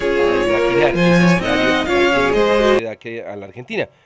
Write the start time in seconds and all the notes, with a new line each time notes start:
0.00 C#4 F4 G#4 C#5
0.24 C4
0.47 A#3 A#4
0.94 F3 C5 G#5
1.19 C#5
1.39 C4 D#4 D#5 F#5
1.84 C#4 F4 C#5 F5
2.12 G#4
2.33 G#3 C5 D#5
2.59 F#4